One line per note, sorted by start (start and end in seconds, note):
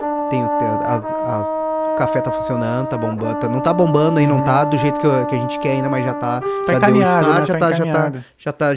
0.00 1.01 D4
1.01 3.16 D#4
3.22 6.41 D4
6.41 7.48 G4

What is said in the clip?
tenho. as, as- o café tá funcionando, tá bombando. tá- não tá bombando aí, não tá do jeito que, eu- que a gente quer ainda, mas já tá. Tá já deu o start, né? já, Tá tá, já, tá, já tá.